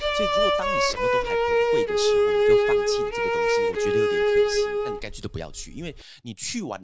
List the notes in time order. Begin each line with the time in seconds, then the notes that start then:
0.00 D5
0.61 C#5
0.95 B4
1.24 A#4
1.86 G#4
3.11 A#4
3.74 G#4